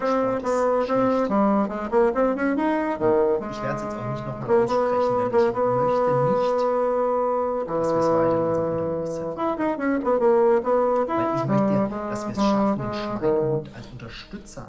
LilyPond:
\new Staff \with { instrumentName = "bassoon" } { \time 4/4 \tempo 4 = 141 c'4 b4 c'4 g4 | gis8 ais8 c'8 cis'8 dis'4 dis4 | gis2~ gis8 ais8 b4~ | b8 ais8 b2.~ |
b2 e2~ | e2 e'8 dis'8 cis'8 b8 | ais4 b4 e'4 g4 | gis4 g4 gis4 dis4 | }